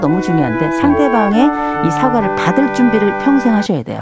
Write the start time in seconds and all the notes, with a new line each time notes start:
0.00 D#4 F#4 B4 F#5
0.45 E4 G#5
0.89 A3 C#5 G5
1.30 D4 A4 F#5
1.74 D3
2.18 G3 B4 G5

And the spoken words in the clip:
너무 중요한데 상대방의 이 사과를 받을 준비를 평생 하셔야 돼요.